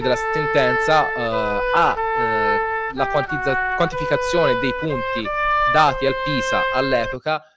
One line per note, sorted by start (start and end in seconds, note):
0.00 1.30 A4
1.31 1.95 B4
1.95 2.93 A4
2.96 3.27 G4
3.27 3.91 F#4
3.91 4.88 B4
4.88 5.21 C5
5.24 5.86 D5
5.86 7.16 C5